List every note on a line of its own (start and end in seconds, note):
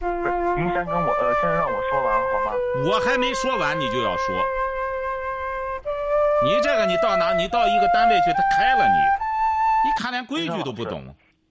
0.01 0.84 F4
0.86 1.66 D5
1.66 2.50 C5
2.50 3.30 B4
3.30 5.80 C5
5.84 6.63 D5
6.63 7.47 E5
7.50 8.33 F5
8.33 9.17 G5
9.18 9.98 A5